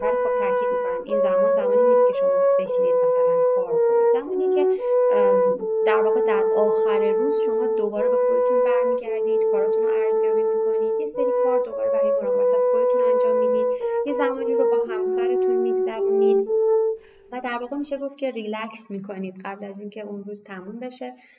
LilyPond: \new Staff \with { instrumentName = "horn" } { \time 4/4 \tempo 4 = 113 b'2 cis''4 b'4 | cis''4 b'2 ais'4 | fis'4 b'4. a'4.~ | a'2. b'4~ |
b'4 a'2.~ | a'4 b'4 cis''4 b'4~ | b'2 ais'8 b'8 ais'4 | fis'2 g'4 a'4 | }